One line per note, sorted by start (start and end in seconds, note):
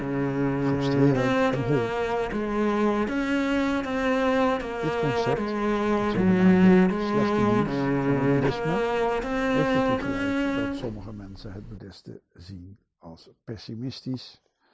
0.00 1.15 C#3
1.15 1.53 C4
1.53 2.30 A#3
2.32 3.07 G#3
3.07 3.84 C#4
3.84 4.60 C4
4.60 5.37 A#3
5.37 6.14 G#3
6.16 6.90 F#3
6.90 7.66 G#3
7.66 8.43 C#3
8.48 9.22 A#3
9.22 9.99 C4
10.01 10.78 C#4